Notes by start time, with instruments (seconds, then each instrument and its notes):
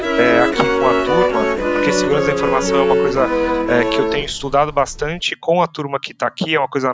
0.00 bassoon C#4, cello E4, clarinet A#4, violin E5
0.27 clarinet G#4
0.52 bassoon A#3, cello C#4, clarinet F#4, violin F#5
0.80 violin E5
1.03 bassoon B3, cello B3, violin D5
1.30 bassoon A3, cello C#4, violin C#5
1.57 bassoon G#3, cello D4, clarinet F4, violin B4
1.84 bassoon F#3, clarinet F#4
2.10 bassoon F3, cello C#4, clarinet G#4, violin C#5
2.39 violin B4
2.61 bassoon F#3, clarinet F#4, violin A4
3.14 bassoon G#3, cello B3, clarinet E4, violin B4
3.65 cello A3, bassoon A3, violin C#5